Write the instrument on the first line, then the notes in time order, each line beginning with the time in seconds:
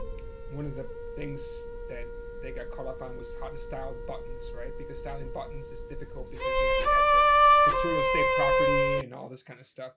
viola
0.00 A#4
6.40 C5
6.84 D5
7.72 C5